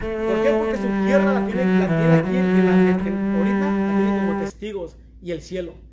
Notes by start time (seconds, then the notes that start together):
0.00 A3
0.75 G3
1.54 F#3
1.87 E3
2.24 F#3
3.00 G3